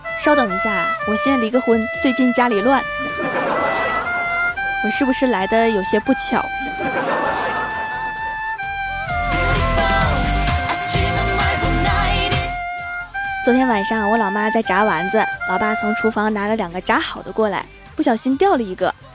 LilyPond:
\new Staff \with { instrumentName = "trumpet" } { \time 4/4 \tempo 4 = 119 e''8 d''8 e''4 d''4 e''4~ | e''4 d''2 e''4 | f''4 g''4 a''2 | g''2 a''2~ |
a''4 g''4 f''4 e''4 | f''1~ | f''2 g''4 a''4~ | a''4 g''4. f''4. | }